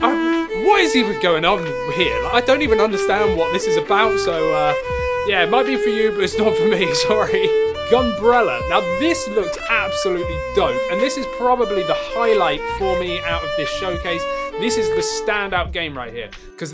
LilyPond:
\new Staff \with { instrumentName = "violin" } { \time 4/4 \tempo 4 = 124 e'4 a'2 b'4~ | b'4. a'8 g'8 a'8 b'8 a'8 | g'4 c''4 b'4 gis'4~ | gis'4 a'4 b'4 a'4 |
d''4 c''2~ c''8 d''16 e''16 | d''4 c''2. | d''4 c''4 ais'8 c''8 d''4~ | d''4 cis''4 a'2 | }